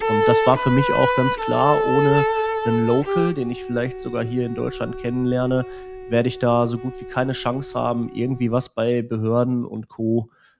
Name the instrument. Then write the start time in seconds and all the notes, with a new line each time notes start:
violin
0.00 A4
0.55 B4
1.37 A4
3.05 G4
3.32 F#4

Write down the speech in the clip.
Und das war für mich auch ganz klar, ohne einen Local, den ich vielleicht sogar hier in Deutschland kennenlerne, werde ich da so gut wie keine Chance haben, irgendwie was bei Behörden und Co.